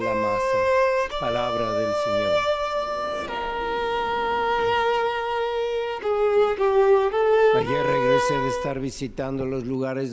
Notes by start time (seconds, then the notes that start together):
0.00 C5
1.10 D5
3.27 A#4
6.02 G#4
6.58 G4
7.11 A4
7.65 B4